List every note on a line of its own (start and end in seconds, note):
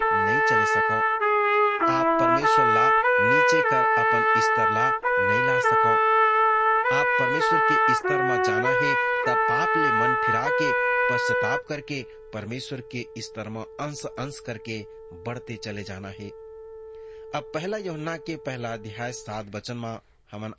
0.00 1.20 A4
1.20 1.80 G#4
1.81 2.41 E4
2.42 3.03 A4
3.03 3.64 B4
3.64 5.00 A4
5.03 5.63 B4
5.63 6.84 A4
6.84 7.39 B4
7.39 8.00 A4
8.04 8.63 F#4
8.63 9.24 B4
9.24 10.44 A4
10.44 11.62 B4
11.62 19.35 A4